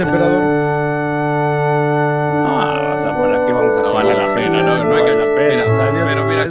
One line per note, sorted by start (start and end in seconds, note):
0.00 0.22 D3
0.00 5.65 D4
0.00 3.14 A4
0.00 3.96 F#5
0.22 0.41 D4
0.41 2.29 D3
2.29 2.70 D4
2.70 3.12 C#4
3.15 3.56 B3
3.15 4.37 B4
3.56 3.98 A3
3.97 4.41 G3
3.97 4.39 E5
4.37 4.82 E3
4.37 4.79 G4
4.37 4.58 F#5
4.58 4.79 G5
4.80 5.64 A3
4.80 6.05 A4
4.80 6.46 E5
5.64 6.46 A2
5.64 6.46 C#4
6.06 6.46 G4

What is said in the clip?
emperador? No, o sea, ¿para qué vamos a No quemar vale a la gente? pena, o sea, no vale que- la pena. mira, o sea, yo- pero mira, es